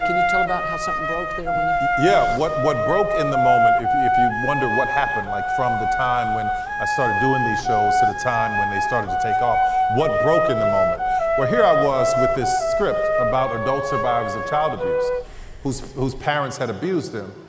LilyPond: \new Staff \with { instrumentName = "flute" } { \time 4/4 \tempo 4 = 126 f''4 dis''2 f''4~ | f''4 dis''2 f''4 | fis''4 gis''2 fis''4~ | fis''2 gis''2 |
fis''4 gis''2 fis''4~ | fis''4 dis''4 e''4 fis''8 e''8 | dis''4 e''4 fis''8 e''8 dis''4 | cis''2. b'4 | }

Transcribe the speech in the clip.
Can you tell about how something broke there when you? Yeah. What what broke in the moment? If if you wonder what happened, like from the time when I started doing these shows to the time when they started to take off, what broke in the moment? Well, here I was with this script about adult survivors of child abuse, whose whose parents had abused them,